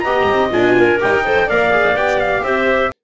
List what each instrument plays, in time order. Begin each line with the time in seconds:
0.00 double bass B3, viola G4, clarinet D#5, trumpet A#5
0.29 double bass C4
0.49 double bass D4, viola F4, trumpet G#5
0.77 clarinet A#4
0.99 double bass D#4, viola G4, trumpet G5
1.24 viola A4, clarinet C5
1.46 double bass A#3, viola A#4, clarinet D5, trumpet F5
1.70 viola G#4
1.94 double bass B3, viola G4, trumpet G5
2.19 trumpet F5
2.43 double bass C4, clarinet C5, trumpet E5